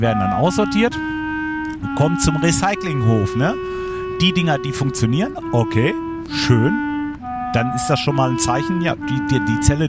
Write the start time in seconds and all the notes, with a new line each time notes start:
0.02 B3
0.43 C#4
0.88 D#4
1.78 C#4
2.70 F#4
5.38 E4
6.27 D4
7.18 B3
8.06 E4
8.97 D4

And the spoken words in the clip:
werden dann aussortiert, kommen zum Recyclinghof, ne? Die Dinger, die funktionieren, okay, schön. Dann ist das schon mal ein Zeichen, ja, die, die, die Zelle,